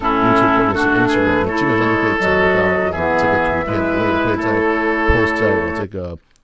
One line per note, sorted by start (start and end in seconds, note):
0.00 0.72 A2
0.00 0.73 C#4
0.00 0.74 E4
0.00 1.10 A4
0.72 1.79 A3
0.72 1.46 D4
0.72 1.08 F#4
1.08 1.44 G#4
1.08 1.45 B4
1.45 2.20 E4
1.45 2.91 A4
1.45 2.18 C#5
1.79 2.15 G#3
2.19 2.92 F#3
2.19 2.93 F#4
2.19 2.92 D#5
2.91 3.66 E3
2.91 3.66 B3
2.91 3.64 G#4
2.91 4.38 E5
3.66 4.36 G#3
3.66 5.84 E4
3.66 4.37 B4
4.36 5.83 A3
4.36 5.83 A4
4.36 5.84 C#5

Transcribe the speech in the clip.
YouTube 或者是 Instagram，你基本上就可以找得到我的这个图片。我也会在 post 在我这个。